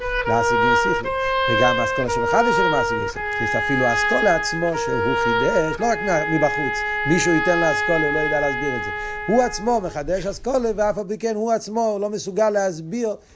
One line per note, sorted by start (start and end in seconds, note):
0.00 0.24 B4
0.24 1.03 A#4
1.04 2.07 C5
2.07 3.12 A#4
3.15 4.72 G#4
4.72 5.78 A#4
5.78 9.99 G#4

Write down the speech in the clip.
להשיג אין שכלי. וגם האסכולה שמחדש של להשיג יסוד. אפילו האסכולה עצמו שהוא חידש, לא רק מבחוץ, מישהו ייתן לאסכולה, הוא לא ידע להסביר את זה. הוא עצמו מחדש אסכולה, ואף על פי כן הוא עצמו לא מסוגל להסביר